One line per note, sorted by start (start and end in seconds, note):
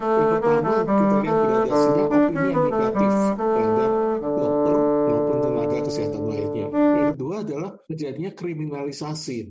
0.00 0.41 A3
0.41 0.62 A#3
0.63 0.84 A3
0.86 1.25 G3
1.25 1.66 A3
1.68 2.09 D3
2.09 2.30 D4
2.34 2.52 C#4
2.52 2.70 B3
2.70 2.90 A3
2.94 3.36 G3
3.37 4.20 A3
4.20 6.71 D3
6.71 7.13 D4